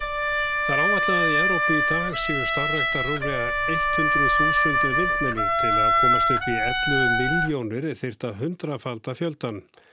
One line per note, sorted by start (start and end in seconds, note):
0.00 2.12 D5
2.12 3.19 E5
3.20 5.35 D5
5.36 6.40 E5
6.40 7.47 F#5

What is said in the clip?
Það er áallega að í Európu í dag séu starrekta rúmlega 100.000 vindmilur til að komast upp í 11 miljónir þýrt að hundrafalda fjöldan.